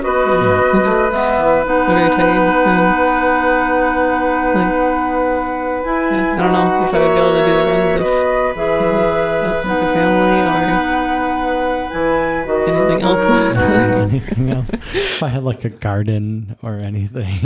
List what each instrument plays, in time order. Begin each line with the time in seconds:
0.00 bassoon B3, clarinet F#4, oboe B4, flute D#5
0.84 bassoon A3
1.11 bassoon G#3, clarinet B3, flute E5
1.37 bassoon E3
1.64 bassoon B3, clarinet D#4, flute F#5
5.84 clarinet E4, bassoon E4, flute G#5
6.37 bassoon D#4, clarinet F#4, flute F#5
6.91 bassoon A#3, oboe C#5, flute E5
7.98 bassoon B3, oboe B4, flute D#5
8.54 bassoon E3, clarinet G#4, flute E5
9.60 bassoon B3, clarinet D#4, flute F#5
11.90 bassoon E3, clarinet E4, flute G#5
12.44 bassoon D#3, clarinet F#4, flute D#5
12.72 bassoon E3
13.00 bassoon F#3, clarinet E4, oboe A#4, flute C#5
13.16 clarinet D#4
13.27 clarinet E4
13.54 bassoon B2, clarinet D#4, oboe F#4, flute B4